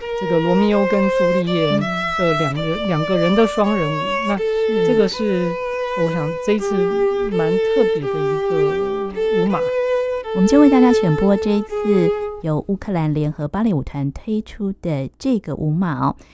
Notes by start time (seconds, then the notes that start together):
0.00 A#4
0.70 C5
1.46 D5
1.80 E5
2.56 D5
3.63 C#5
4.37 A4
5.12 B4
6.58 G4
7.31 A4
8.02 G4
9.15 A4
9.50 B4
10.23 A4
11.68 G#4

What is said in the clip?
这个罗密欧跟朱丽叶的两人、嗯、两个人的双人舞，那这个是我想这一次蛮特别的一个舞码。我们就为大家选播这一次由乌克兰联合芭蕾舞团推出的这个舞码哦，